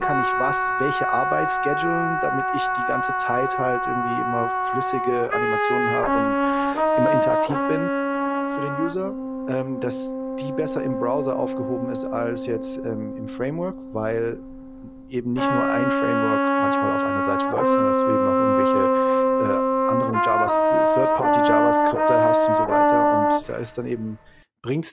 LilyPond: \new Staff \with { instrumentName = "trombone" } { \time 4/4 \tempo 4 = 82 fis'1~ | fis'2.~ fis'16 gis'8.~ | gis'16 cis'4 dis'4 cis'4.~ cis'16~ | cis'16 c'2.~ c'8.~ |
c'1~ | c'4 cis'2. | c'2.~ c'8 f'8 | dis'4 d'4 dis'4 d'4 | }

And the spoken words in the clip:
kann ich was, welche Arbeit schedulen, damit ich die ganze Zeit halt irgendwie immer flüssige Animationen habe und immer interaktiv bin für den User, ähm, dass die besser im Browser aufgehoben ist als jetzt ähm, im Framework, weil eben nicht nur ein Framework manchmal auf einer Seite läuft, sondern dass du eben auch irgendwelche äh, anderen Javas Third-Party JavaScripte hast und so weiter. Und da ist dann eben bringt's